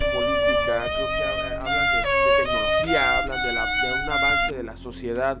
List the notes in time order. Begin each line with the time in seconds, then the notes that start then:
0.00 D5
0.79 D#5
1.65 F5
2.04 C#5
2.45 D#5
2.86 F5
3.32 F#5
4.09 F5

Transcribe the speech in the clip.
política, creo que hablan de, tecnología, hablan de, la, de un avance de la sociedad,